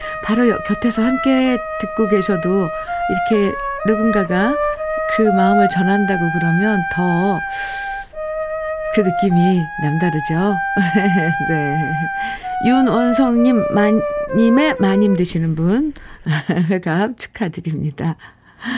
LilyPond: \new Staff \with { instrumentName = "flute" } { \time 4/4 \tempo 4 = 126 dis''2 e''4 dis''4~ | dis''2 f''4 cis''4 | dis''4 d''4 dis''4 f''4 | g''1~ |
g''4 dis''2 f''8 g''8 | gis''2 g''2~ | g''2 fis''4 e''4 | d''2 c''4 b'4 | }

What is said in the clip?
바로 곁에서 함께 듣고 계셔도 이렇게 누군가가 그 마음을 전한다고 그러면 더 그 느낌이 남다르죠. 네. 윤원성님, 만, 님의 마님 되시는 분, 회갑 축하드립니다.